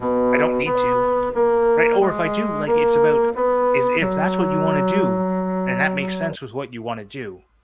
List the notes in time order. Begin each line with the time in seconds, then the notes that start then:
0.00 B2
0.65 B3
1.35 A#3
2.00 G#3
2.66 A#3
3.35 B3
4.00 F#3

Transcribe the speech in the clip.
I don't need to, right? Or if I do, like, it's about if, if that's what you want to do and that makes sense with what you want to do,